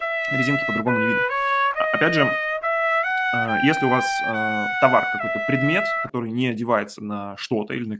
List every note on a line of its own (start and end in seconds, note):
0.00 0.86 E5
0.86 1.29 B4
1.29 1.72 C#5
1.74 2.61 D#5
2.62 3.03 E5
3.03 3.47 F#5
3.47 4.33 G5
4.33 5.19 F#5
5.19 6.06 E5